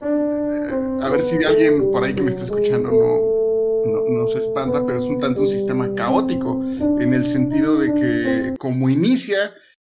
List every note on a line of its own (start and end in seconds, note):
0.01 0.70 D4
0.70 1.06 C4
1.08 1.44 B3
1.45 1.78 A3
1.78 2.13 G3
2.15 2.48 F#3
2.48 2.84 G#3
2.87 4.65 A3
4.66 5.35 B3
5.35 6.06 G3
6.06 6.78 C4
6.80 7.51 D4
7.51 7.86 D#4
7.86 8.22 D4
8.24 8.56 C4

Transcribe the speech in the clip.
eh, a ver si alguien por ahí que me está escuchando no, no, no se espanta, pero es un tanto un sistema caótico en el sentido de que como inicia